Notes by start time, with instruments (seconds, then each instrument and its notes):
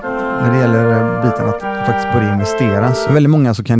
0.00 bassoon A3, clarinet C4, oboe F4, flute C5
0.79 clarinet A#3, bassoon A#3, flute D5
1.18 bassoon A3
1.39 bassoon A#3
1.58 bassoon G3, oboe G4, clarinet A#4, flute G5
2.37 bassoon A3, clarinet A4, oboe C5, flute E5
2.79 clarinet G4, oboe A#4